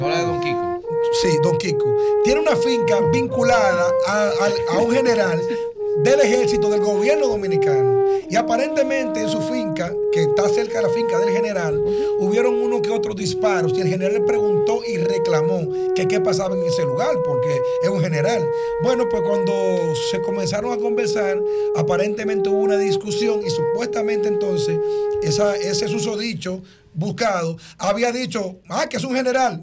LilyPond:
\new Staff \with { instrumentName = "horn" } { \time 4/4 \tempo 4 = 73 f'4 ais'4 gis'4 ais'4 | c''4 ais'2 gis'4~ | gis'4 g'4 dis'2 | gis'4 ais'4 gis'2 |
fis'4 gis'4 ais'4 fis'4 | b'2 ais'2~ | ais'4 gis'2 g'4 | gis'8 ais'8 gis'2. | }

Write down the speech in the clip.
De Don Kiko. Sí, Don Kiko. Tiene una finca vinculada a, al- a un general del ejército del gobierno dominicano. Y aparentemente en su finca, que está cerca de la finca del general, hubieron uno que otros disparos. Y el general le preguntó y reclamó que qué pasaba en ese lugar, porque es un general. Bueno, pues cuando se comenzaron a conversar, aparentemente hubo una discusión y supuestamente entonces esa, ese susodicho buscado había dicho, ah, que es un general.